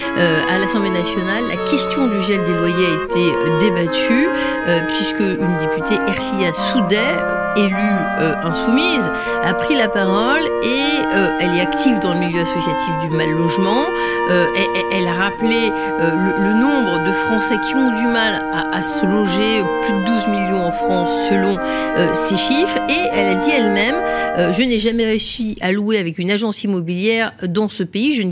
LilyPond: <<
  \new Staff \with { instrumentName = "flute" } { \time 4/4 \tempo 4 = 78 cis''2 dis''2 | cis''4 c''4 ais'2 | c''4 d''4 dis''2 | d''2 g''2 |
a''4 ais''2. | g''1~ | g''2 f''2 | dis''4 f''2 dis''4 | }
  \new Staff \with { instrumentName = "oboe" } { \time 4/4 gis'4 cis''2 c''4 | ais'4 gis'2 g'8 f'8 | dis'4 f'4 g'4 f'4~ | f'4 ais'2. |
c''4 d''2. | ais'1~ | ais'4 c''2 ais'8 gis'8 | g'4 c''4 ais'8 gis'8 g'4 | }
  \new Staff \with { instrumentName = "clarinet" } { \time 4/4 e'2 a'4 gis'8 fis'8 | f'4 dis'2~ dis'8 cis'8 | c'8 ais8 gis4 ais4 c'4 | ais4 f'4 dis'2~ |
dis'4 f'2. | dis'1~ | dis'2. d'4 | dis'2 d'4 ais4 | }
  \new Staff \with { instrumentName = "bassoon" } { \time 4/4 cis'8 b8 a8 gis8 fis4 gis4 | ais4 c'8 cis'8 dis'4 dis4 | gis8 g8 f4 g4 a4 | ais2 dis'4 d'4 |
c'4 ais2. | dis2. dis'4~ | dis'8 d'8 c'8 ais8 gis4 ais4 | c'8 ais8 gis4 ais4 dis4 | }
>>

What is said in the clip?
euh, à l'Assemblée nationale, la question du gel des loyers a été débattue puisque une députée Ercia Soudet, élue insoumise, a pris la parole et elle est active dans le milieu associatif du mal logement. Elle, a rappelé le, nombre de Français qui ont du mal à, se loger, plus de 12 millions en France selon ces chiffres, et elle a dit elle-même, je n'ai jamais réussi à louer avec une agence immobilière dans ce pays, je ne